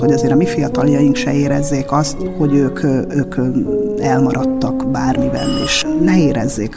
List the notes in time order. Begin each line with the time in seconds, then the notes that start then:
0.00 A#3
0.71 B3
1.43 C#4
2.17 F#3
3.65 G#3
4.00 A#3
4.37 C4
5.13 C#4
5.83 D#4
6.17 C#4